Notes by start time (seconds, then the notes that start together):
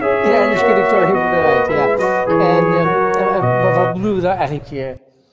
0.00 C#4 G#4 C#5 E5
0.27 B3
0.55 A#3 F#4
1.12 B3 B4 D#5
1.41 A#3
1.68 G#3 E4 E5
1.96 F#3 F#4 D#5
2.26 E3 G#4 C#5
2.82 F#3 F#4 A#4
3.40 B2 B4 D#5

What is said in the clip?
ja, die schud ik zo even eruit, ja. En, um, en wat, wat bedoelen we daar eigenlijk?